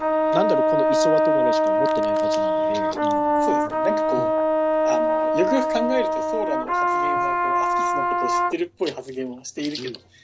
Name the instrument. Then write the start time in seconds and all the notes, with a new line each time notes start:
trombone
0.00 D#4
2.96 D4
3.70 D#4
6.68 F4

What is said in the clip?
なんだろう、この磯ワとぐらいしか思ってないはずなので、そうですね。なんかこう、あの、よくよく考えると、ソーラの発言は、こう、アスキスのことを知ってるっぽい発言をしているけど、